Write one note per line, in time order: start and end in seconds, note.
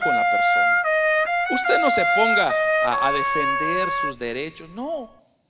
0.00 0.83 F5
0.84 1.25 D#5
1.25 1.46 F5
1.46 1.64 F#5
1.64 2.47 F5
2.48 2.90 D#5
2.91 4.16 C#5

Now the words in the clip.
con la persona. Usted no se ponga a, defender sus derechos. No.